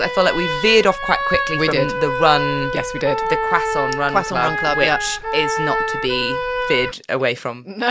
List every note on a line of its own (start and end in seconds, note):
0.00 0.87 B4
0.87 1.74 C#5
1.75 3.04 B4
3.04 4.33 A4
4.33 5.20 G#4
5.23 6.08 A4
6.08 6.92 B4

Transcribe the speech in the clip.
I feel like we veered off quite quickly We from did. the run. Yes, we did. the Croissant Run Croissant Club, Run Club, which yeah. is not to be veered away from No.